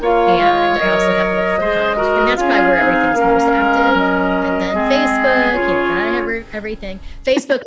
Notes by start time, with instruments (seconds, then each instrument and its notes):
0.00 bassoon A#3, clarinet F4, oboe C#5, flute F5
0.38 bassoon G#3
0.78 bassoon F#3, clarinet A#4, flute D#5
1.59 bassoon G#3, clarinet G#4, oboe C5
1.96 clarinet F#4, oboe A#4
2.35 bassoon C#4, clarinet F4, oboe G#4, flute F5
2.75 bassoon C4, clarinet D#4
3.13 bassoon A#3, clarinet C#4
3.20 oboe A#4
3.58 bassoon G#3
3.93 bassoon F#3, flute D#5
4.73 bassoon G#3, clarinet C4, oboe G#4
5.51 bassoon C#3, clarinet F4, flute C#5